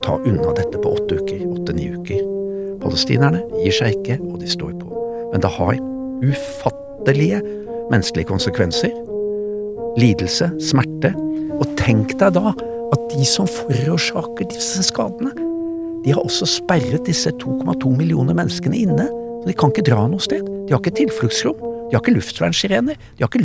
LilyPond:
\new Staff \with { instrumentName = "tuba" } { \time 4/4 \tempo 4 = 86 c'8 ais8 gis8 g8 f4 g4 | c'8 ais8 a8 g8 f4 ais4 | c'4 cis'4 gis4 ais4 | b8 ais8 gis4 ais4 dis4 |
dis'8 d'8 c'4 ais2~ | ais2 e'4 f'4 | b4 c'4 f4 ais4 | a4 g4 a4 ais4 | }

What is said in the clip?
ta unna dette på åtte uker, åtte-ni uker. Palestinerne gir seg ikke, og de står på. Men det har ufattelige menneskelige konsekvenser. Lidelse, smerte. Og tenk deg da at de som forårsaker disse skadene, de har også sperret disse 2,2 millioner menneskene inne, så de kan ikke dra noe sted. De har ikke tilfluktsrom, de har ikke luftvernsirener, de har ikke